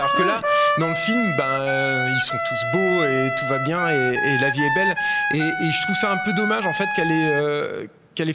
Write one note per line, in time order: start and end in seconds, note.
0.00 0.40 C#5
0.42 0.80 D5
0.80 1.63 E5
1.65 2.27 F#5
2.28 3.73 E5
3.76 4.14 F#5
4.14 4.55 G#5
4.56 4.95 A5
4.95 5.36 G#5
5.38 6.60 F#5
6.60 7.43 G#5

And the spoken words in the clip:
Alors que là, dans le film, ben ils sont tous beaux et tout va bien et, et la vie est belle. Et, et, je trouve ça un peu dommage en fait qu'elle ait euh, qu'elle ait